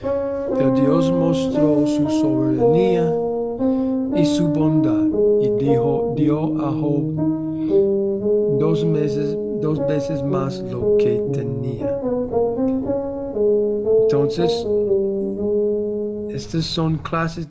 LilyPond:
\new Staff \with { instrumentName = "tuba" } { \time 4/4 \tempo 4 = 117 cis'4 c'2 d'4 | dis'4 ais2 c'4 | d'4 dis'4 gis4 ais4 | dis2 dis'4 g4 |
gis2. cis'4 | fis4 gis4 cis4 cis'8 b8 | ais8 c'8 cis'4 gis4 a4 | ais8 gis8 g4 gis2 | }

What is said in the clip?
Dios mostró su soberanía y su bondad y dijo, dio a Job dos, meses, dos veces más lo que tenía. Entonces, estas son clases